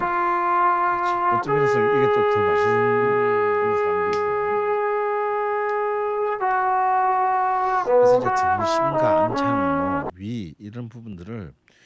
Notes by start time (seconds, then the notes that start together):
0.00 F4
1.47 G#4
6.40 F#4
7.85 B3
8.24 F#4
8.59 E4
8.93 D#4
9.32 C#4